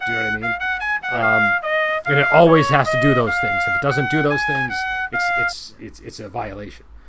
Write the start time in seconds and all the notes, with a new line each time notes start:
0.00 F#5
0.41 F5
0.59 F#5
0.79 G#5
1.02 F#5
1.21 F5
1.62 D#5
2.04 F5
2.45 C#5
2.85 D#5
3.26 F5
3.88 F#5
4.29 G#5
4.69 F#5
5.12 F5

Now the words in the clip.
Do you know what I mean? Right. Um, and it always has to do those things. If it doesn't do those things, it's it's it's it's a violation.